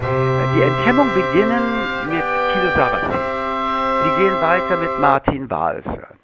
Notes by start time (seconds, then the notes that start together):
0.00 C3 G4 C5 E5
1.04 C4
1.56 F5
2.07 B3 D5 G5
3.07 C4 C5 E5